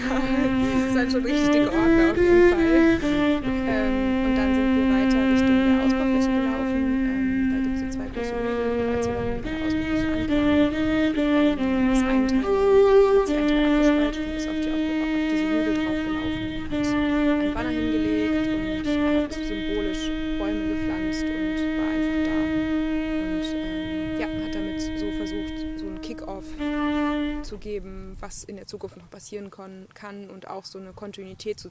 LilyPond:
\new Staff \with { instrumentName = "viola" } { \time 4/4 \tempo 4 = 70 c'4. d'8 e'8 f'8 e'8 d'8 | c'1~ | c'4. ais4. dis'4 | d'8 dis'8 d'8 c'4 g'4 d'8~ |
d'8 dis'2. d'8~ | d'8 dis'4. d'8 dis'4.~ | dis'1~ | dis'2. d'4 | }